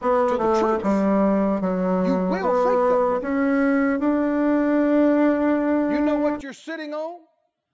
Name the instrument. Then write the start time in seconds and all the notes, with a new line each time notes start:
bassoon
0.01 B3
0.38 A3
0.83 G3
1.60 F#3
2.40 B3
3.21 C#4
3.99 D4